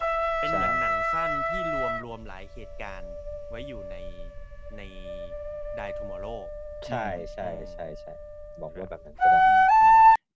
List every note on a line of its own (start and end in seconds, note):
0.00 2.02 E5
2.02 9.13 D5
9.18 9.68 F#5
9.68 10.16 A5